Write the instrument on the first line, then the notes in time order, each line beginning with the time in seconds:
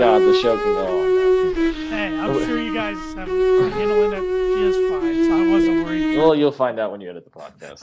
viola
0.00 F#4
0.42 G#4
0.88 F#4
1.55 E4
1.73 D#4
3.26 F#4
3.71 G#4
4.15 F#4
5.00 E4
5.85 D#4